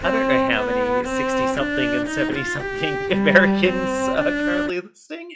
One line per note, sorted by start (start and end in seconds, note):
0.02 0.53 C4
0.53 1.04 B3
1.04 1.57 C4
1.58 2.06 D4
2.06 2.32 D#4
2.35 2.60 F4
2.60 3.11 G4
3.11 3.64 G3
3.66 4.18 C4
4.18 4.70 D4